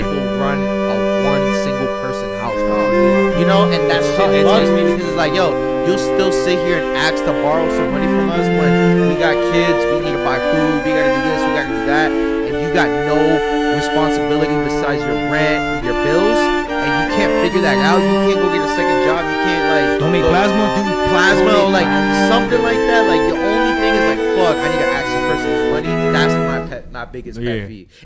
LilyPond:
<<
  \new Staff \with { instrumentName = "violin" } { \time 4/4 \tempo 4 = 72 d''2. c''4 | d''2 c''2~ | c''2 f''8. dis''16 d''4 | g''2. fis''4~ |
fis''2 f''4 a''4 | g''8 a''16 ais''4~ ais''16 a''4 g''4 | a''2 g''4 a''4 | g''4 fis''2 e''4 | }
  \new Staff \with { instrumentName = "violin" } { \time 4/4 b'2. c''4~ | c''4 b'4 g'2~ | g'4 f'8 g'8 a'4 ais'4 | d''4 c''8 ais'8 a'2~ |
a'2. d''4 | ais'8 c''8 d''4. c''8 ais'4 | dis''4 d''8 c''8 ais'4 a'4 | b'8 c''8 a'8 c''8 b'8 a'8 gis'4 | }
  \new Staff \with { instrumentName = "viola" } { \time 4/4 g'2. dis'8 f'16 g'16 | gis'4 g'8 f'8 dis'2~ | dis'8 d'8 c'4 f'2~ | f'8 d'8 dis'4 e'4 d'4~ |
d'2. f'4 | d'4 g'4. fis'8 g'4~ | g'4 fis'4 d'4 e'4~ | e'2 dis'4 b4 | }
  \new Staff \with { instrumentName = "cello" } { \time 4/4 g2. gis8 g8 | f8 d8 g4 c2 | c'8 ais8 a8 g8 f4 ais4 | b4 c'4 cis'4 d'4~ |
d'4 d2 d'4 | ais8 a8 g4 d'4 dis'8 d'8 | c'4 d'4 g4 c'4 | b8 a8 b4 b,4 e4 | }
>>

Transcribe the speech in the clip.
people run a one single person household. Oh, yeah. You know, and that It's shit tough. It's- bugs it's- me because it's like, yo, you'll still sit here and ask to borrow some money from us when we got kids, we need to buy food, we got to do this, we got to do that, and you got no responsibility besides your rent and your bills. And you can't figure that out. You can't go get a second job. You can't like Donate go plasma? Do plasma Donate or like plasma something like that. Like your only thing is like fuck. I need to ask this person for money. That's my pet, my biggest Yeah. pet peeve.